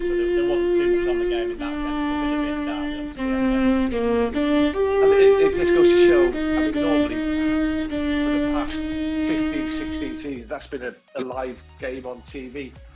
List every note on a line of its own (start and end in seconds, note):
0.00 1.58 F4
1.58 3.15 D4
3.16 3.92 C4
3.92 4.31 A#3
4.34 4.73 D4
4.73 5.52 G4
5.53 6.32 F4
6.33 6.72 D#4
6.73 7.10 D4
7.10 7.89 D#4
7.89 8.68 D4
8.68 10.26 D#4